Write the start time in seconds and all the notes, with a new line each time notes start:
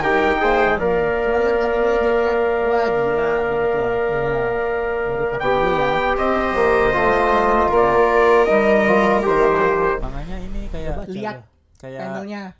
0.00 D#4 G4 A#4 G5
0.40 G#4 C5
0.78 A#3 A#4 D5 F5
5.39 B3 G4 G5
6.16 C4 C5 D#5
6.55 A#3
6.92 A3 F4
7.67 A#3 A#4
7.75 D5
8.44 G3 D#4 D#5
8.87 F4
9.22 D#3 G4 C5